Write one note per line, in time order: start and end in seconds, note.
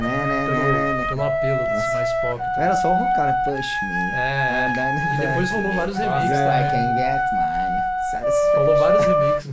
0.00 1.16 D#5
1.17 2.34 E5
2.36 3.50 F#5
3.50 5.86 G#5
5.93 8.21 F#5
8.21 9.39 D5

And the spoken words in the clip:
Né, pelo, né, né. pelo apelo assim, mais pop. Tá? Era só o rock, cara. Push me. É, e depois rolou vários remixes I também. can get my satisfaction. Rolou vários remixes.